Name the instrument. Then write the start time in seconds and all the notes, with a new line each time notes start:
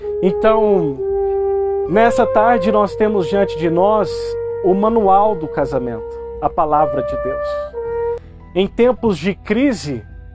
horn
0.00 G#4
0.95 G4
1.91 C5
2.88 A#4
6.73 D5
7.73 A#4